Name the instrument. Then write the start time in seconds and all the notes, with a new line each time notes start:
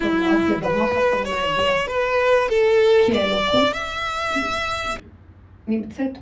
violin
0.00 E4
0.62 B4
1.24 C#5
1.87 B4
2.48 A4
3.13 D5
3.73 E5